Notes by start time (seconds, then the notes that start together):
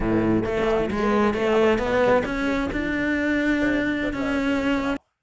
0.00 A2
0.45 A3
0.90 G#3
1.33 A3
1.78 B3
2.25 C#4
2.72 D4
4.13 C#4